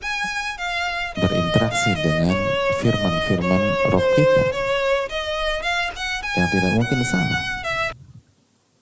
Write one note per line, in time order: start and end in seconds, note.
0.02 0.57 G#5
0.57 1.14 F5
1.14 1.71 D#5
1.71 1.95 F5
1.95 2.23 D#5
2.29 2.83 C#5
2.83 3.40 D#5
3.41 3.96 C#5
3.96 4.52 C5
4.52 5.08 C#5
5.09 5.62 D#5
5.62 5.90 F5
5.96 6.22 F#5
6.22 6.78 G#5
6.81 7.63 F#5
7.63 7.91 E5